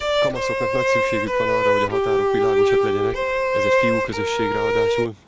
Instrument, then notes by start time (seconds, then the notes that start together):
violin
0.00 D5
0.35 C5
1.26 B4
1.90 G4
3.14 C5
4.12 A#4